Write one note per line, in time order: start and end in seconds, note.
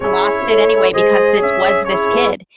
0.00 0.46 C#4
0.00 0.93 E4
0.00 0.43 G#4
0.00 0.92 C#5
0.46 0.93 A3
0.46 0.92 C#5
0.92 1.41 G#3
0.92 1.86 G#4
0.92 1.36 C5
0.92 1.39 D#5
1.36 2.11 C#4
1.36 1.83 C#5
1.36 1.84 E5
1.84 2.34 E4
1.84 2.34 G#4
1.84 2.31 C#5
2.12 2.34 B3